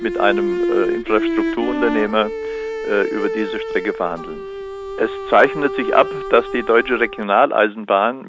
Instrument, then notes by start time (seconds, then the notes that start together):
viola
0.00 F4
1.06 E4
1.58 D4
2.07 A4
4.16 G4